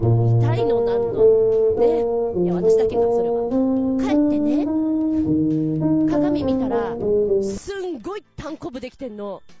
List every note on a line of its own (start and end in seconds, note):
0.00 0.56 A#2
0.56 1.15 A#3
1.17 1.75 A3
1.76 2.34 A#3
2.34 2.61 F3
2.61 2.90 A3
2.93 3.50 A#3
3.50 4.08 C4
4.08 4.65 D4
4.65 5.23 D#4
5.25 5.80 D#3
5.80 6.10 D#4
6.11 6.41 D4
6.41 6.70 C4
6.70 6.99 A#3
7.01 7.27 G#3
7.27 7.56 G3